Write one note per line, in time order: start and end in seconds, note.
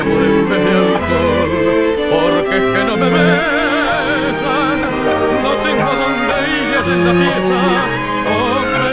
0.00 0.46 G3
0.00 0.47 C#4
0.00 0.49 E4
0.00 0.51 A4
0.46 0.95 F#3
0.46 0.72 D4
0.52 0.99 A4
0.52 1.00 D5
0.74 0.97 C#4
0.97 1.45 G#3
0.97 1.46 B3
0.97 1.47 B4
0.97 1.24 E5
1.27 1.47 D5
1.45 1.94 A3
1.45 1.95 E4
1.45 2.20 A4
1.45 1.96 C5
1.95 2.44 B3
1.95 2.44 D4
1.95 2.45 D5
2.23 2.93 G4
2.44 3.41 C4
2.44 2.94 C4
2.44 2.91 E5
2.91 3.39 F3
2.91 3.42 A4
2.91 3.88 F5
3.39 3.88 A#3
3.39 5.37 A#4
3.45 3.90 D4
3.90 4.88 D#3
3.90 4.88 D#4
3.90 4.88 G5
4.89 5.39 D#4
4.89 5.38 G4
4.89 5.85 D#5
5.37 5.86 G#3
5.37 6.35 G#4
5.37 5.86 C5
5.85 6.33 C#4
5.85 8.42 C#5
5.85 6.33 F5
6.33 6.82 A#3
6.33 6.58 C#4
6.33 6.82 F#5
6.58 6.82 D#4
6.83 7.32 F3
6.83 7.32 F4
6.83 7.31 G#5
7.32 7.80 F#3
7.32 7.56 F#4
7.32 7.81 A#5
7.60 7.79 F4
7.79 8.90 G#3
7.79 8.89 D#4
7.79 8.54 G#5
8.44 8.90 C5
8.55 8.90 F#5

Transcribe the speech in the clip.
amor en vez de alcohol. Porque es que no me no tengo a dónde ir allá en la pieza, o me